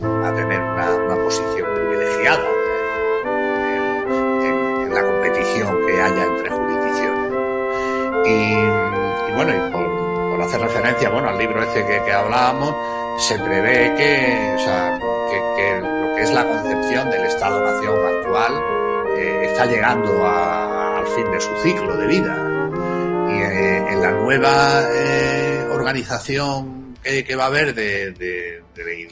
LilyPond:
<<
  \new Staff \with { instrumentName = "trumpet" } { \time 4/4 \tempo 4 = 74 a'2 b'4 c''4 | d''4 e''4 d''4 c''4 | d''4 e''4 f''4 g''4 | f''2. ais''4~ |
ais''8 g''4 a''4 ais''4 g''8~ | g''8 gis''8 g''8 f''8 dis''8 cis''4 dis''8~ | dis''8 c''4 cis''8 c''4 ais'4 | gis'4 g'4 f'2 | }
  \new Staff \with { instrumentName = "horn" } { \time 4/4 e'2 b'4. a'8 | g'2~ g'8 f'8 e'4 | g'2 a'4 ais'4 | a'4 d''2.~ |
d''8 ais'4 c''4 d''4 ais'8~ | ais'8 gis'8 ais'8 c''4 ais'4.~ | ais'8 gis'4 ais'4 gis'4 g'8 | f'4 ais8 c'8 d'2 | }
  \new Staff \with { instrumentName = "trombone" } { \time 4/4 c'2 e'2 | d'4 c'4 b4 c'4 | d'4 c'4. f'4 e'8 | f'1~ |
f'8 dis'2 f'4 dis'8~ | dis'4. c'4 f'4 dis'8~ | dis'2.~ dis'8. cis'16 | c'8 d'8 dis'4 ais2 | }
  \new Staff \with { instrumentName = "tuba" } { \time 4/4 a,4 a4 gis4 a4 | b4 c'4 g4 a4 | b4 c'4 a4 ais8 c'8 | f4 ais2.~ |
ais8 dis'8 d'8 c'4 ais4 dis'8 | d'8 c'8 ais8 gis8 a8 ais8 gis8 g8~ | g8 gis2~ gis8 dis4 | f4 g8 a8 ais2 | }
>>